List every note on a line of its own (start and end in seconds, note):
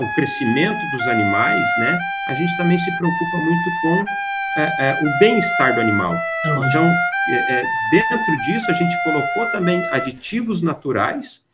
0.00 0.98 G#5
0.98 1.99 F5
1.99 3.01 G5
3.03 4.04 A5
4.05 5.04 G5
5.04 6.06 F5
6.09 6.60 E5
6.61 7.11 F5
7.11 7.62 G5
7.62 8.38 A5
8.38 8.62 G5
8.62 9.61 F5
9.61 10.12 E5